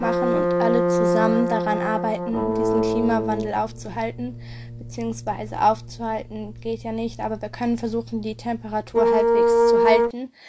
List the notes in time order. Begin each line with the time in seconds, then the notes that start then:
0.00 F3
2.32 A2
3.46 A#2
8.94 A#3